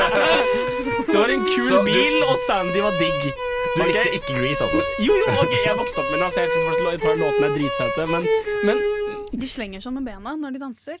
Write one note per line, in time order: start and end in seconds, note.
0.00 0.83 B4
0.83 1.04 A#4
1.07 1.28 G#4
1.28 1.69 F#4
1.69 2.53 B4
2.53 3.35 C#5
3.35 4.20 B4
4.21 5.06 C#5
5.07 5.92 B4
5.93 6.31 C#5
6.31 6.94 B4
7.00 7.17 A4
7.17 7.59 G#4
7.60 8.02 C#5
8.06 8.22 B4
8.22 8.44 A4
8.44 9.29 G#4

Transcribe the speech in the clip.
Det var en kul Så du- bil Og Sandy var digg Du okay. likte ikke Grease, altså? Jo, jo, ok, jeg vokste opp med den altså, Jeg synes fortsatt et par av låtene er dritfete Men, men De slenger sånn med bena når de danser.